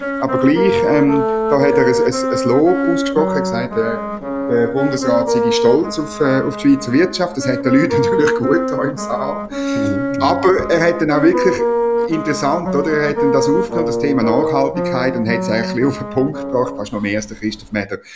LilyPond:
\new Staff \with { instrumentName = "bassoon" } { \time 4/4 \tempo 4 = 114 cis'8 c'8 ais4 a4 ais4 | c'4 cis'4 fis4 gis4 | cis4 cis'8 c'8 ais4 gis4~ | gis2 cis'8 c'8 ais4 |
c'4 gis4 cis'2 | gis4 cis'8 b8 ais4 gis4 | fis8 gis8 ais4 ais,4 dis4 | f4 fis4 gis4 cis4 | }